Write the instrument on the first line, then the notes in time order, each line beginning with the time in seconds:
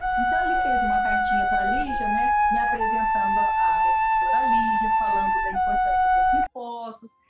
flute
0.00 F#5
1.85 G#5
2.78 A5
5.53 F#5